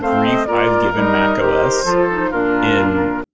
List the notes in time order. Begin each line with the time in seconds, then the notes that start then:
0.00 A3 C4 C5 F5
0.24 D#5
0.45 A#3 F4 A#4 D5
0.93 G3 D#4 D#5
1.38 D#3 G4 C5
1.84 F3 F4 A4
2.10 D#4
2.30 A#2 D4 F4 A#4